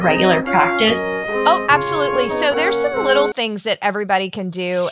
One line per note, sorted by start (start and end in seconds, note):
0.00 0.43 D#4
0.00 0.22 G#4
0.00 0.41 D#5
0.06 0.46 C4
0.22 0.42 F#4
0.43 1.26 C#4
0.43 0.88 C#4
0.43 0.86 F4
0.43 0.86 F5
0.86 1.26 F#3
0.86 1.27 A#4
0.86 1.68 D#5
1.26 1.68 G#3
1.26 1.69 C4
1.26 2.50 G#4
1.68 2.11 C#3
1.68 2.28 F4
1.68 2.51 C#5
2.12 2.31 C#4
2.28 2.51 B3
2.28 2.49 D#4
2.50 2.93 A#3
2.50 2.92 C#4
2.50 2.90 A#4
2.50 3.32 F#5
2.90 3.32 G#3
2.90 3.32 C4
2.90 3.32 G#4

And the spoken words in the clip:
regular practice Oh, absolutely. So there's some little things that everybody can do.